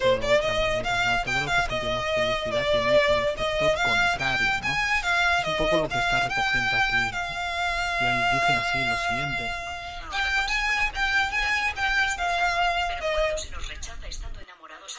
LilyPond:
\new Staff \with { instrumentName = "violin" } { \time 4/4 \tempo 4 = 143 c''8 d''8 dis''4 f''4 g''8 f''8 | dis''2 d''2 | dis''4 f''4 g''4 gis''4 | f''4 dis''4 f''4 g''4~ |
g''4 f''2.~ | f''1 | g''4 gis''4 g''4 gis''4 | g''4 f''2 dis''4 | }